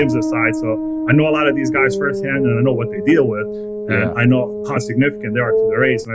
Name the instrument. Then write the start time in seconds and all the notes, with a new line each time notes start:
tuba
0.00 D#4
1.73 G3
2.33 G#3
5.46 A3